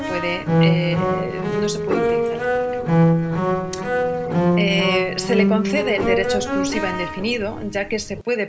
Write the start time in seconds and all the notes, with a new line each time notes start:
0.00 D#4
0.46 E3
0.95 F#3
1.42 G#3
1.94 A#3
2.38 B3
2.86 E3
3.35 F#3
3.83 B3
4.33 F3
4.79 F#3
5.27 G3
5.74 G#3
6.01 A#3
6.22 B3
6.45 C#4
6.72 D#4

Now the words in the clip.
puede, no se puede utilizar la marca. Se le concede el derecho exclusivo indefinido, ya que se puede